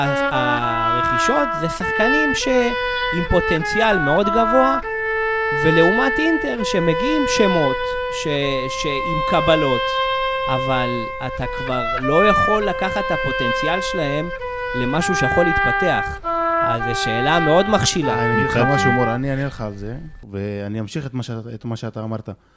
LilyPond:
\new Staff \with { instrumentName = "oboe" } { \time 4/4 \tempo 4 = 100 cis'8 d'8 e'2 a'4 | b'4. a'8 gis'8 fis'8 e'4 | a'2. b'4~ | b'2 c''2~ |
c''2. b'8 e''8 | d''4 c''2. | b'4 g'2 e'4 | g'2 a'4 g'4 | }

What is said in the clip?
הרכישות זה שחקנים שעם פוטנציאל מאוד גבוה, ולעומת אינטר שמגיעים שמות ש... שעם קבלות, אבל אתה כבר לא יכול לקחת את הפוטנציאל שלהם למשהו שיכול להתפתח. אז זו שאלה מאוד מכשילה. אני אגיד לך משהו. מור, אני אענה לך על זה, ואני אמשיך את מה, שאת, את מה שאתה אמרת.